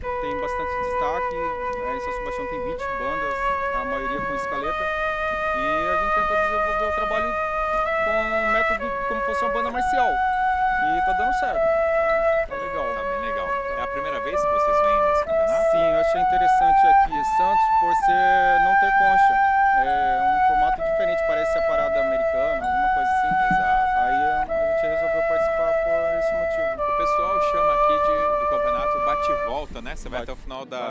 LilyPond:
\new Staff \with { instrumentName = "flute" } { \time 4/4 \tempo 4 = 65 b'2. cis''4~ | cis''4 dis''2.~ | dis''8 e''4 cis''4 fis''4.~ | fis''8 e''4 cis''2 d''8~ |
d''8 e''4 fis''8 g''8 a''4 g''8~ | g''4. fis''4 e''4.~ | e''8 fis''2 e''4.~ | e''4 d''2. | }